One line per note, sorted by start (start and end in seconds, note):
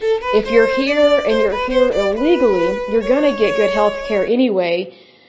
0.00 0.21 A4
0.21 0.42 B4
0.44 0.86 C5
0.86 1.28 D5
1.28 1.49 C5
1.51 1.69 B4
1.69 1.91 C5
1.92 2.14 D5
2.16 3.00 B4
3.00 4.28 C#5